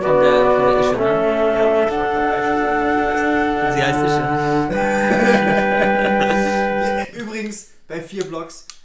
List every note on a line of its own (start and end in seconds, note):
0.00 0.94 B3
0.00 0.94 F#4
0.00 0.95 D5
0.94 1.88 A3
0.94 1.89 C#4
0.94 4.69 A4
0.94 1.89 E5
1.88 3.76 D4
1.88 7.05 D4
1.88 4.71 F#5
3.77 4.71 D3
4.69 7.05 G3
4.69 7.03 B4
4.69 7.05 G5